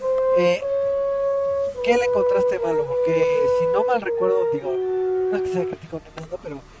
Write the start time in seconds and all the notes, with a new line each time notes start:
0.00 C5
0.58 C#5
1.74 B4
2.58 A#4
2.85 B4
4.04 A#4
4.62 F#4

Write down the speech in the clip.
Eh, ¿Qué le encontraste malo? Porque si no mal recuerdo, digo, no es que sea crítico ni nada, pero